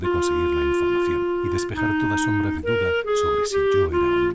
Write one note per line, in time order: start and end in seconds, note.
0.02 1.74 F4
1.74 2.60 D#4
2.62 3.04 A#4
3.04 3.48 G#4
3.50 3.89 G4
3.89 4.33 F4